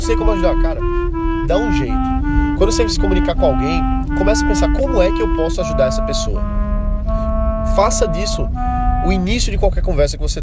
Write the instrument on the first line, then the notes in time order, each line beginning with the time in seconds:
clarinet
0.00 E4
0.76 F4
1.10 E4
1.48 D4
1.85 C4
2.20 D4
2.57 E4
2.94 D4
3.34 C4
4.05 D4
4.83 E4
5.55 A3
6.30 G#3
7.04 A3
8.51 B3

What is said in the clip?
sei como ajudar. Cara, dá um jeito. Quando você se comunicar com alguém, comece a pensar como é que eu posso ajudar essa pessoa. Faça disso o início de qualquer conversa que você